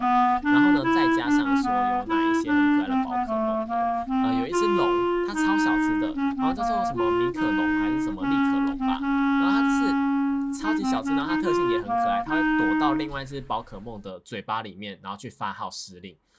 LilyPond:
\new Staff \with { instrumentName = "clarinet" } { \time 4/4 \tempo 4 = 147 b4 d'4 e'4 d'8 cis'8 | b4 e'4 d'4 c'8 b8 | a4 ais4 c'4 f'4~ | f'4 dis'2 cis'8 c'8 |
ais4 f'4 dis'2 | cis'4. c'8 cis'2~ | cis'2 dis'8 c'8 cis'8 dis'8 | f'4 ais4 dis'2 | }